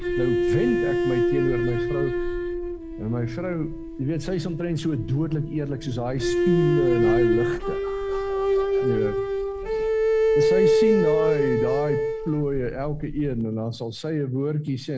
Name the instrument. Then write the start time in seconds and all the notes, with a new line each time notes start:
viola
0.00 F4
2.76 E4
6.20 F4
7.61 G4
9.65 A4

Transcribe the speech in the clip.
nou wend ek my teenoor my vrou en my vrou, jy weet sy is omtrent so dodelik eerlik soos daai spiele en daai ligte. Ja. En sy sien daai daai plooie elke een en dan sal sy 'n woordjie sê